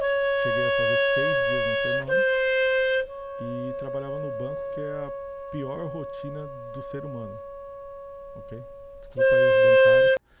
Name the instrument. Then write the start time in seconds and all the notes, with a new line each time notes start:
clarinet
0.00 C#5
2.07 C5
3.03 C#5
9.16 C5